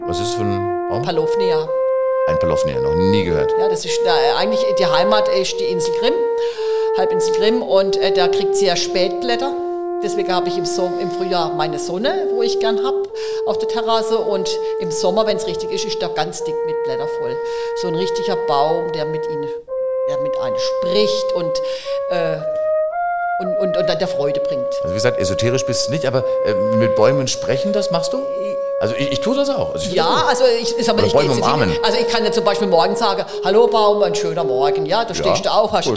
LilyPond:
\new Staff \with { instrumentName = "horn" } { \time 4/4 \tempo 4 = 55 f'4 ais'8 c''4 ais'8 a'8 ais'8 | c''4 ais'4 a'4 g'4 | f'2. g'4 | a'2. ais'4~ |
ais'2 c''2 | cis''8 dis''8 f''8 dis''8 cis''2 | c''4 cis''2~ cis''8 b'8 | ais'2~ ais'8 gis'4 g'8 | }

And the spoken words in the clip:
Was ist für ein Baum? Palofnia. Ein Palofnia, noch nie gehört. Ja, das ist äh, eigentlich die Heimat ist die Insel Grimm, Halbinsel Grimm und äh, der kriegt sehr spät Blätter. Deswegen habe ich im, Sommer, im Frühjahr meine Sonne, wo ich gern hab, auf der Terrasse. Und im Sommer, wenn es richtig ist, ist der ganz dick mit Blätter voll. So ein richtiger Baum, der mit ihnen, der mit einem spricht und äh, und, und, und dann der Freude bringt. Also wie gesagt, esoterisch bist du nicht, aber äh, mit Bäumen sprechen, das machst du? Also ich, ich tue das auch. Also ja, das also ich ist aber nicht Bäume umarmen. Also ich kann ja zum Beispiel morgen sagen, hallo Baum, ein schöner Morgen. Ja, du stehst ja, da auf, hast gut.